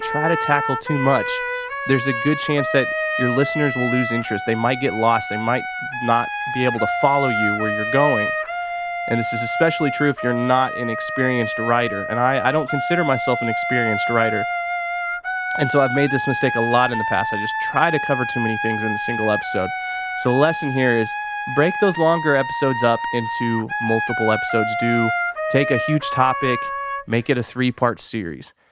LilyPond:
\new Staff \with { instrumentName = "trumpet" } { \time 4/4 \tempo 4 = 71 a'4 b'4 cis''4 dis''4 | e''4 fis''2 gis''4 | f''4 dis''4 f''2 | dis''2. f''4~ |
f''2 fis''4 gis''4 | a''4 gis''2 fis''4 | gis''2 ais''2 | gis''8 fis''8 f''4 dis''8. cis''4~ cis''16 | }